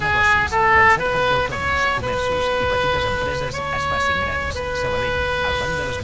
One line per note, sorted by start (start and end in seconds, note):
0.00 0.49 G#4
0.51 0.98 A4
0.98 1.49 B4
1.50 2.01 C#5
2.02 3.52 B4
3.52 4.53 C#5
4.54 6.03 B4